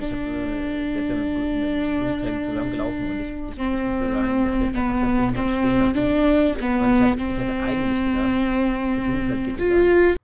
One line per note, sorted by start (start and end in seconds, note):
0.00 3.57 D4
3.57 4.74 C4
4.74 5.34 B3
5.35 5.95 C4
5.95 6.55 D4
6.61 7.17 B3
7.17 9.57 C4
9.58 10.17 F4